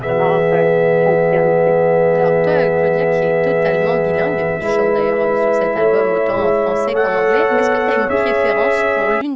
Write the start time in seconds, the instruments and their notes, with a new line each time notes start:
0.00 tuba E3, trombone B3, horn G#4, trumpet E5
4.60 tuba G#3, trombone E4, horn B4
5.75 tuba A3, horn C#5
6.36 tuba G#3
6.92 tuba A3, trombone A4, trumpet F#5
7.49 tuba B3
8.09 tuba C#4, trombone G#4, trumpet E5